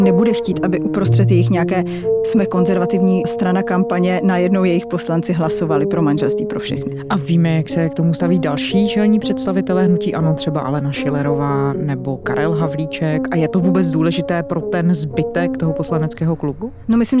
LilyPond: \new Staff \with { instrumentName = "tuba" } { \time 4/4 \tempo 4 = 119 ais4 dis4 ais,4 f4 | a4 ais2.~ | ais2~ ais8. gis8 g8.~ | g16 gis4 cis2 cis'8.~ |
cis'16 c'4 ais4 c'4 gis8.~ | gis16 cis'4. c'8 ais8 gis8 fis8.~ | fis16 gis8. cis'4 c'8 ais8 c'4 | cis'4 gis4 ais8 c'8 cis'8 ais8 | }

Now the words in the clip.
nebude chtít, aby uprostřed jejich nějaké jsme konzervativní strana kampaně, najednou jejich poslanci hlasovali pro manželství pro všechny. A víme, jak se k tomu staví další čelní představitelé hnutí ANO, třeba Alena Šilerová nebo Karel Havlíček. A je to vůbec důležité pro ten zbytek toho poslaneckého klubu? No myslím,